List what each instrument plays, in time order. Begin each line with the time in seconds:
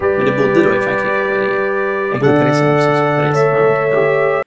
0.00 tuba G3, trombone G4, horn B4, trumpet D5
2.22 tuba D3, trombone A4, horn D5, trumpet F#5
3.32 tuba A3, horn C#5, trumpet E5
3.92 trombone G4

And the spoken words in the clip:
Men du bodde då i Frankrike eller i Jag bodde i Paris, ja precis. Paris? Ja, okej. Ja.